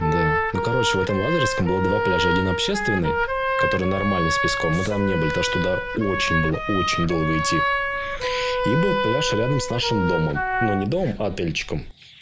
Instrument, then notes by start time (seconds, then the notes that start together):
oboe
0.00 A4
0.53 A#4
1.07 C5
1.65 A#4
2.72 G#4
3.03 A#4
3.27 C5
3.80 C#5
4.89 B4
6.00 C#5
6.52 D#5
7.08 C#5
8.19 B4
9.82 A#4
10.33 F#4